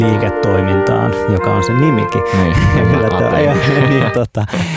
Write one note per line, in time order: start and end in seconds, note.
0.00 0.31 A#3
0.00 1.38 D4
0.00 0.67 F4
0.00 1.39 A#4
0.31 0.66 A3
0.67 1.38 G3
0.67 1.02 G4
1.06 1.76 A#4
1.38 2.08 F3
1.38 3.47 F4
1.38 2.09 C5
1.76 2.09 A4
2.09 2.77 A#3
2.09 4.17 A#4
2.09 3.48 D5
2.77 3.47 A3
3.48 4.17 G3
3.48 4.17 G4
3.48 4.17 D#5